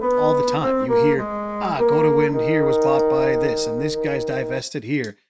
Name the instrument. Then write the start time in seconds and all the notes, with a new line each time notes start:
bassoon
0.00 B3
0.61 C4
0.87 A#3
1.16 G#3
1.78 A#3
2.31 D#3